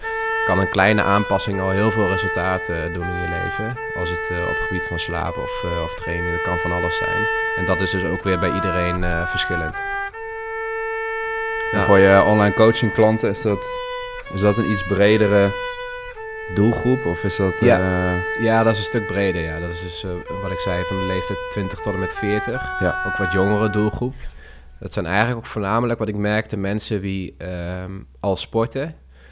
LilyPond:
\new Staff \with { instrumentName = "oboe" } { \time 4/4 \tempo 4 = 80 a'4 b'4 a'2 | g'4 a'2 b'4 | a'2. e'4 | fis'4 g'8 a'2~ a'8~ |
a'2 b'4 cis''4 | b'4. a'2~ a'8~ | a'2. b'4~ | b'4 a'8 g'8 fis'2 | }